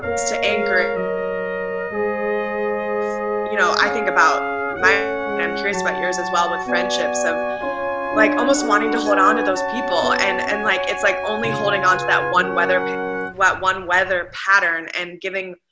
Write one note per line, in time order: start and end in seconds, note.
0.00 0.47 A#3
0.00 1.92 A#4
0.00 1.90 C#5
0.00 0.95 F5
0.47 0.95 G#3
0.95 1.90 F#3
0.95 3.81 D#5
1.90 3.81 G#3
1.90 4.77 G#4
1.90 3.81 C5
3.81 4.76 C#4
3.81 6.67 C#5
3.81 4.75 F5
4.75 5.26 A3
4.75 5.73 C#4
4.75 5.70 F#5
5.26 5.71 G#3
5.71 6.66 F#3
5.71 7.60 F#4
5.71 6.66 A5
6.66 7.61 B3
6.66 7.60 D5
6.66 8.53 G#5
7.60 8.10 C#4
7.60 8.55 F4
7.60 8.55 C#5
8.12 9.52 D4
8.53 9.04 A4
8.53 9.00 F#5
8.60 11.42 F#4
9.04 9.50 B4
9.04 9.52 G#5
9.50 10.00 C#4
9.50 11.88 C#5
9.50 10.48 A5
10.01 10.46 B3
10.46 11.41 C#4
10.46 12.38 G#5
11.42 12.37 C#3
11.42 12.37 F4
11.90 12.36 B4
12.36 13.32 F#3
12.36 13.33 C#4
12.36 13.32 A#4
12.36 13.36 F#5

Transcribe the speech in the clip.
to anchor you know i think about my and i'm curious about yours as well with friendships of like almost wanting to hold on to those people and and like it's like only holding on to that one weather what one weather pattern and giving